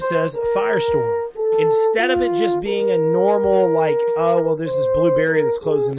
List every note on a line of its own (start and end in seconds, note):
0.00 0.33 C5
0.33 1.32 A#4
1.35 1.98 A4
1.98 2.63 F4
2.65 4.63 A#4
4.64 5.27 C5
5.27 5.60 A#4
5.62 5.93 G#4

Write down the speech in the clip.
says Firestorm. Instead of it just being a normal, like, oh, well, there's this blue barrier that's closing